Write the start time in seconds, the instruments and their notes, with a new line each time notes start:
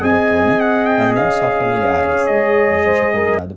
0.00 tuba C4, trombone G#4, horn D#5, trumpet G#5
0.60 trumpet F#5
0.85 trumpet G5
1.15 tuba C#4, trumpet F5
1.72 horn C#5
2.26 tuba G#3, trumpet D#5
2.84 horn C5
3.14 horn A#4